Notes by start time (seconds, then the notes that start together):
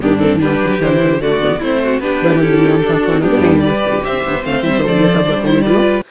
0.00 G2 B3 D4 G4
0.19 C4 A4
0.38 G3 D4 G4 B4
0.60 F#3
0.81 E3 E4 C5
1.19 D3 A3 F#4 D5
1.41 B3
1.59 A3 C4 E4 C5
1.83 F#4
1.99 B3 D4 G4 B4
2.40 C#4 E4 A4
2.82 D4
3.01 F#4
3.10 C4
3.20 G3 B3 D4 G4
3.60 G4 B4 D5
4.04 C4 C5 E5
4.25 B3
4.42 A3 C4 F5
4.62 G3 E5
4.83 F3 A4 D5
5.23 G3 D4
5.44 E4 C5
5.61 F4 B4 D5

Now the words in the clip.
ሮቦትና artificial intelligence ን በደንብ የሚያምታታው ነገር ይሄ ይመስለኛል። ምክንያቱም ሰው እየጠበቀው ምንድ ነው